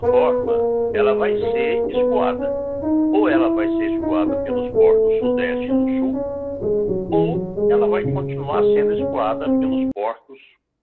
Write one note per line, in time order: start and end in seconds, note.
0.02 0.46 B3
0.46 0.92 A#3
0.92 1.40 G#3
1.41 1.89 A#3
1.93 2.38 B3
2.38 2.82 C#4
2.82 3.29 D#4
3.30 4.01 E4
4.02 4.25 D#4
4.26 4.48 C#4
4.48 4.71 B3
4.74 5.21 A3
5.21 5.67 B3
5.67 6.13 C4
6.13 6.60 C#4
6.62 6.85 G#3
6.87 7.08 F#3
7.08 7.32 E3
7.32 7.55 F#3
7.55 8.03 G#3
8.04 8.51 C#3
8.52 8.98 G#3
8.98 9.45 C#4
9.45 9.91 C4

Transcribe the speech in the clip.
forma ela vai ser escoada. Ou ela vai ser escoada pelos portos sudeste e do sul, ou ela vai continuar sendo escoada pelos portos